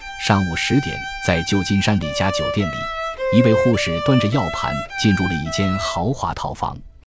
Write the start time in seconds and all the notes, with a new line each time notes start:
0.00 G5
2.01 D5
2.59 E5
3.17 C5
3.73 D5
4.31 E5
4.89 G5
5.45 E5